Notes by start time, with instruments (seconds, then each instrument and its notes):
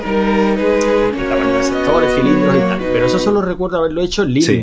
0.00 cello G3, viola D#4, violin A#4
0.56 cello G#3, violin G#4 B4
1.10 cello A#3, viola C#4
1.17 violin F#4 C#5
1.68 cello B3, violin D#5
1.94 viola B3
2.22 cello F#3, violin C#5
2.52 viola A#3
2.79 cello B2, viola D#4, violin B4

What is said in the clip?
De, de tamaño de sectores, cilindros y tal. Pero eso solo recuerdo haberlo hecho en Linux, Sí.